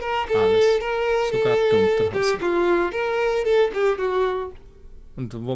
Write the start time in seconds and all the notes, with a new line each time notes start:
0.00 A#4
0.28 A4
0.80 A#4
1.31 A4
2.13 G4
2.40 F4
2.91 A#4
3.44 A4
3.74 G4
3.98 F#4